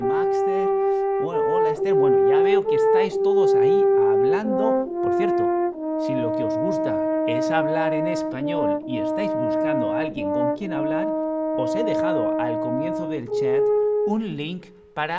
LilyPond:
\new Staff \with { instrumentName = "horn" } { \time 4/4 \tempo 4 = 136 g'2. a'4 | g'2 a'4 g'4~ | g'2 c'4 f'4~ | f'4 dis'2.~ |
dis'2. d'4 | dis'2. d'4 | dis'1~ | dis'2 gis'2 | }